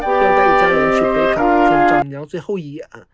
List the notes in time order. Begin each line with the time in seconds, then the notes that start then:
0.00 B3 G4 D5 G5
0.69 C4 D#5
1.03 C5
1.35 D4 F4 A#4 F5
1.70 G#4